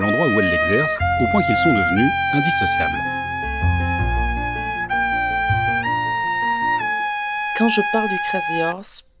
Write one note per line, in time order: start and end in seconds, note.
0.00 0.97 D#5
0.99 1.96 F5
1.96 2.93 G5
2.93 4.87 G#5
4.89 5.82 G5
5.82 6.79 A#5
6.79 8.72 G#5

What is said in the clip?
l'endroit où elle l'exerce, au point qu'ils sont devenus indissociables. Quand je parle du Crazy Horse,